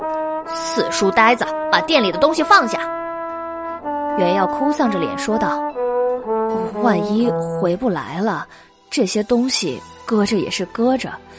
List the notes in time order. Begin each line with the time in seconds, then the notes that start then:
0.00 D#4
0.45 E4
1.42 D#4
1.90 E4
2.13 D#4
2.39 E4
3.82 D4
4.82 C#4
5.29 D4
5.73 B3
6.24 A3
6.71 G#3
7.20 E3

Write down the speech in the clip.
：“死书呆子，把店里的东西放下！”袁耀哭丧着脸说道：“万一回不来了，这些东西搁着也是搁着。